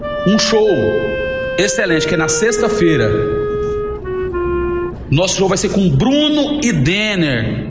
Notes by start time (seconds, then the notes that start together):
0.00 D5
0.63 C5
1.85 A#4
2.46 G#4
4.01 F#4
4.30 F4